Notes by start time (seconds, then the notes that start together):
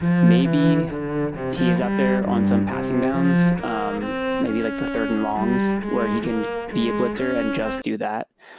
0.00 F3
0.44 E3
0.90 D3
1.35 C3
1.57 F3
1.79 G3
2.25 G2
2.68 C3
3.13 F3
3.59 A#3
4.01 C4
4.46 C#4
5.36 G3
5.81 G#3
6.23 A#3
6.71 G#3
7.17 C#4
7.62 C4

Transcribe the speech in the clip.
Maybe he is out there on some passing downs, um, maybe like the third and longs, where he can be a blitzer and just do that.